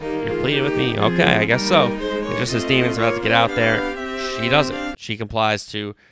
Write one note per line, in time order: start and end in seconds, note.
0.00 0.96 D#3
0.00 0.26 G3
0.00 0.49 A#3
0.00 0.25 D#4
0.26 0.50 G#3
0.26 0.51 F4
0.51 1.00 A#3
0.51 0.99 D#4
0.51 0.98 G4
0.96 1.46 F3
0.96 1.49 C4
0.96 1.48 F4
0.96 1.47 G#4
1.48 1.96 G3
1.48 1.98 A#3
1.48 2.46 D#4
1.48 1.98 A#4
1.96 2.46 G#3
1.96 2.23 G#3
1.96 2.23 C5
2.23 2.48 A#3
2.23 2.47 C#5
2.46 2.97 A3
2.46 2.97 C4
2.46 3.44 F4
2.46 2.96 D#5
2.96 3.20 A#3
2.96 3.46 A#3
2.96 3.21 C#5
3.20 3.44 C4
3.20 3.48 C5
3.44 3.94 B3
3.44 3.94 D4
3.44 4.93 G4
3.44 3.95 F5
3.94 4.93 C4
3.94 4.70 C4
3.94 4.70 E5
4.70 4.94 D4
4.70 4.95 F5